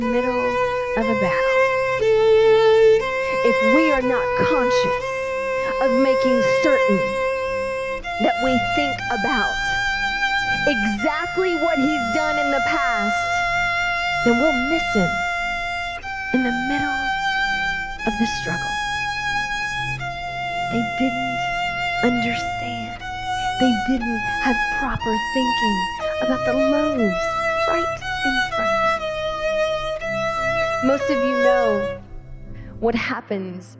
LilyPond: \new Staff \with { instrumentName = "violin" } { \time 4/4 \tempo 4 = 60 b'4 c''4 a'4 c''4 | b'4 c''2. | f''4 g''2 f''4~ | f''1 |
g''2 gis''2 | f''2. fis''4 | gis''4 ais''4 dis''4 e''4 | fis''8 e''8 dis''4 e''4 cis''4 | }